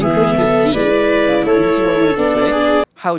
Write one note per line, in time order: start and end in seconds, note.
0.00 0.36 E3
0.00 0.73 B3
0.00 0.36 G#4
0.00 0.74 E5
0.37 0.73 F#3
0.37 0.72 A4
0.72 1.43 G#3
0.72 2.15 E4
0.72 1.43 B4
0.72 1.45 D5
1.43 2.15 A3
1.43 2.51 A4
1.43 2.17 C#5
2.15 2.84 B3
2.15 2.84 D4
2.15 2.84 D5
2.51 2.84 G#4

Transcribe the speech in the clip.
encourage you to see, uh, and this is what we're going to do today, how